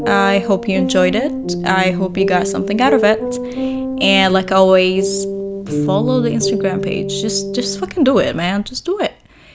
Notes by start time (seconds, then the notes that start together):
0.00 A#3
0.74 C4
1.43 F3
2.15 G3
2.84 A3
3.19 B3
3.55 C4
4.27 F#3
4.94 G3
5.68 D3
6.39 G3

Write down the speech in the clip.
I hope you enjoyed it. I hope you got something out of it. And like always, follow the Instagram page. Just just fucking do it, man. Just do it.